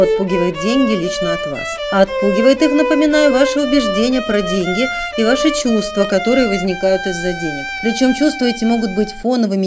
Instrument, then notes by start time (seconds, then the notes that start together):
violin
0.01 A4
0.27 B4
0.54 C#5
1.02 D5
1.55 E5
1.77 D5
2.07 C5
2.56 B4
3.10 C5
3.57 D5
4.12 D#5
4.62 F5
5.12 D5
5.65 D#5
6.15 F5
6.67 G5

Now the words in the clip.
отпугивает деньги лично от вас. А отпугивает их, напоминаю, ваши убеждения про деньги и ваши чувства, которые возникают из-за денег. Причем чувства эти могут быть фоновыми,